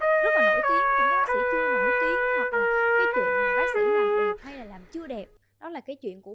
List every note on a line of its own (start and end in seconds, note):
0.00 0.62 D#5
0.63 1.25 C#5
1.27 2.52 B4
2.52 3.12 A#4
3.12 3.74 B4
3.74 4.37 G#4